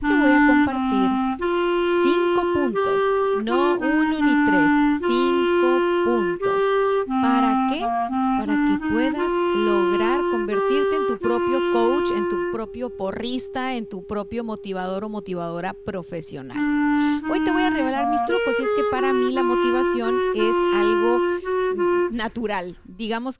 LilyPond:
\new Staff \with { instrumentName = "clarinet" } { \time 4/4 \tempo 4 = 87 d'4 c'4 f'2 | g'4 f'8 dis'8 d'4~ d'16 f'8.~ | f'4~ f'16 g'4 c'4 ais8 c'16~ | c'16 d'8 dis'8 f'2 g'8.~ |
g'16 f'2 g'4.~ g'16~ | g'1 | d'4 dis'4 ais8 ais'8 gis'8 fis'8 | f'4 fis'8 f'4. fis'8 f'8 | }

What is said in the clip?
te voy a compartir cinco puntos, no uno ni tres, cinco puntos. ¿Para qué? Para que puedas lograr convertirte en tu propio coach, en tu propio porrista, en tu propio motivador o motivadora profesional. Hoy te voy a revelar mis trucos y es que para mí la motivación es algo natural. Digamos